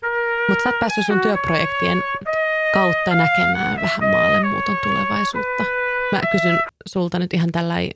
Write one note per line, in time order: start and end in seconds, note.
0.02 0.88 A#4
0.88 1.10 G#5
1.10 1.32 F#4
1.33 2.22 C#5
2.25 3.10 D#5
3.10 3.54 F5
3.54 3.77 F#5
3.77 3.99 E5
4.00 4.43 D#5
4.43 5.32 C#5
5.34 6.21 B4
6.21 6.65 E5